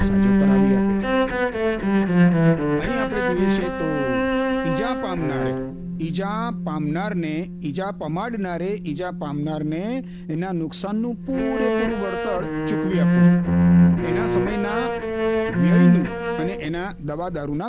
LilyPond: \new Staff \with { instrumentName = "cello" } { \time 4/4 \tempo 4 = 116 g2 c'8 b8 a8 g8 | f8 e8 d8 c'8 b8 g8 c'4~ | c'2 c4 f4~ | f1~ |
f1~ | f2 a4 ais4 | dis4 f4 f,4 ais,4 | ais4 a4 f4 ais4 | }